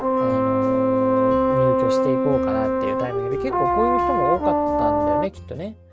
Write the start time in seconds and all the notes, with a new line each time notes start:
0.00 C4
3.08 G4
3.51 F4
4.39 D4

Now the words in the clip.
あのー、入居していこうかなっていうタイミングで結構こういう人も多かったんだよね、きっとね。